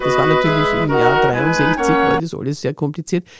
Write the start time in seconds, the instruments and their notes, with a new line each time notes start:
0.00 bassoon B3, clarinet F#4, oboe B4, flute D#5
0.43 bassoon G#3, clarinet G#4, flute E5
0.87 bassoon D#3, clarinet F#4, oboe A#4, flute F#5
1.31 bassoon G#3, clarinet E4, oboe B4, flute G#5
1.55 clarinet D#4
1.76 bassoon A#3, clarinet C#4, oboe C#5, flute F#5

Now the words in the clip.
Das war natürlich im Jahr 63, war das alles sehr kompliziert.